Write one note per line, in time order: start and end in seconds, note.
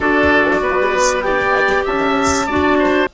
0.00 0.61 D4
0.00 1.22 F#4
0.00 0.61 A4
0.00 1.21 D5
0.61 1.84 B3
0.61 1.24 B4
1.21 2.46 G4
1.21 1.84 D5
1.21 1.83 G5
1.84 2.48 C#4
1.84 2.46 E5
1.84 3.07 A5
2.46 3.07 D4
2.46 3.07 F#4
2.46 2.77 D5
2.78 3.07 C5